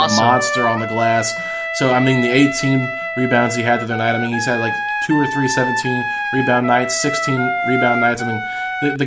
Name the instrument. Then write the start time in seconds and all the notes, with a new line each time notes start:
trumpet
0.00 D5
0.76 E5
3.89 F#5
4.31 G#5
5.09 A5
5.83 G#5
6.62 E5
7.36 F5
8.18 F#5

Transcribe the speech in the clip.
awesome. a monster on the glass. So, I mean, the 18 rebounds he had the other night, I mean, he's had like two or three 17 rebound nights, 16 rebound nights. I mean, the, the